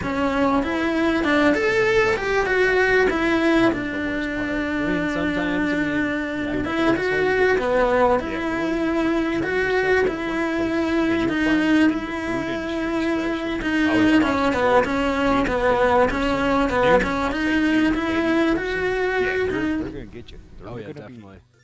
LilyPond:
\new Staff \with { instrumentName = "cello" } { \time 4/4 \tempo 4 = 97 cis'4 e'4 d'8 a'4 g'8 | fis'4 e'4 d'2~ | d'2~ d'8. e'8 fis'8.~ | fis'16 b4 e'2 fis'8.~ |
fis'16 e'2 dis'4 e'8.~ | e'2 dis'4 cis'8 b8 | cis'4 b4 cis'4 b8 cis'8 | dis'4 e'4 fis'4. dis'8 | }